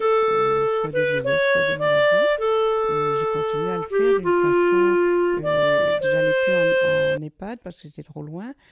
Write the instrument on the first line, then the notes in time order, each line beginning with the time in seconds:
clarinet
0.00 A4
0.92 B4
1.24 C#5
1.79 D5
2.38 A4
3.90 G4
4.22 F4
5.42 D5
6.01 C5